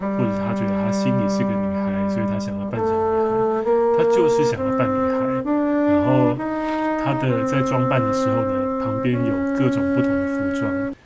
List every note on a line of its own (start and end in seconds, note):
0.00 2.72 G3
2.74 3.64 A3
3.64 4.55 A#3
4.56 5.43 C4
5.43 6.34 D4
6.37 7.28 D#4
7.28 9.10 C4
9.10 10.92 C#4